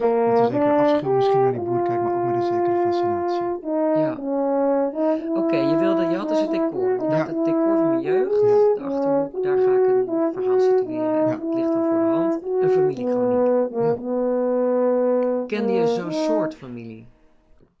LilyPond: \new Staff \with { instrumentName = "horn" } { \time 4/4 \tempo 4 = 116 ais4 d'4 g'4 f'4~ | f'2. dis'4 | cis'4. dis'8 e'2 | dis'8 e'8 fis'8 dis'8 e'4. fis'8 |
gis'4 cis'4 fis'4. e'8 | fis'4 dis'4 e'2 | fis'4 b4. ais8 b4~ | b2 ais4 dis'4 | }